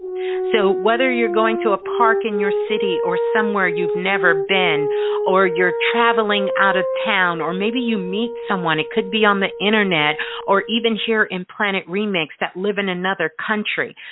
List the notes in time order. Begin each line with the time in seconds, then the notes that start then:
0.00 F#4
0.88 F4
1.81 G4
2.24 G#4
2.66 A#4
3.58 G#4
4.03 G4
4.47 G#4
5.37 A#4
6.28 C5
7.18 A#4